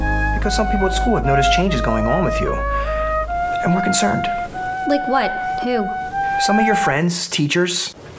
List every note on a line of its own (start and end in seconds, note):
0.00 0.40 G#5
0.41 1.22 F#5
1.22 1.63 F5
1.65 2.45 D#5
2.45 2.84 C#5
2.84 3.25 D#5
3.27 4.49 F5
4.51 6.11 F#5
6.11 6.92 G5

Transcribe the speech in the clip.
Because some people at school have noticed changes going on with you. And we're concerned. Like what? Who? Some of your friends, teachers.